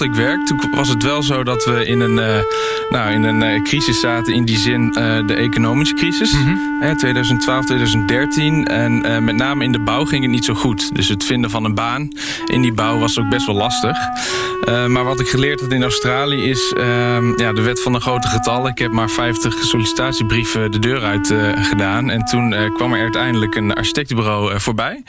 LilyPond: \new Staff \with { instrumentName = "clarinet" } { \time 4/4 \tempo 4 = 80 d'2 a'8 g'8 a'4 | d'4 e'4 d'2~ | d'1~ | d'1~ |
d'8 e'8 d'8 cis'8 b4 fis'4~ | fis'4 gis'4 fis'2 | b4 e'2. | d'4. b8 e'2 | }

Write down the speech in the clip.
ik werk. Toen was het wel zo dat we in een, nou, in een crisis zaten, in die zin de economische crisis. Mhm. Mm -hmm. 2012, 2013. En met name in de bouw ging het niet zo goed. Dus het vinden van een baan in die bouw was ook best wel lastig. Uh, maar wat ik geleerd had in Australië is uh, ja, de wet van de grote getallen. Ik heb maar 50 sollicitatiebrieven de deur uit uh, gedaan. En toen kwam er uiteindelijk een architectenbureau voorbij.